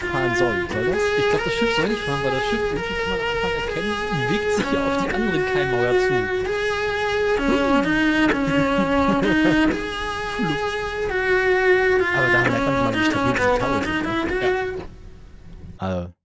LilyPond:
\new Staff \with { instrumentName = "cello" } { \time 4/4 \tempo 4 = 130 f'4. fis'8 gis'4 ais'4 | gis'2 ais'2 | gis'2 cis'4 fis'4~ | fis'2 gis'2 |
cis'4 dis'4 cis'2 | dis'4 gis'2. | fis'2 f'4 cis'4 | dis'8 cis'8 b8 cis'8 dis'8 e'8 fis'4 | }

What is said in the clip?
fahren soll. Soll das? Ich glaube, das Schiff soll nicht fahren, weil das Schiff irgendwie kann man am Anfang erkennen, bewegt sich ja auf die andere Keimmauer zu. Hui! Flupp. Aber da merkt man mal, wie stabil diese Taue sind, ne? Ja. Also,